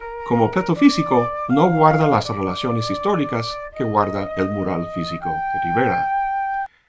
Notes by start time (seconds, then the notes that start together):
0.00 A#4
0.75 D5
1.49 F5
2.23 D5
3.71 D#5
5.20 G5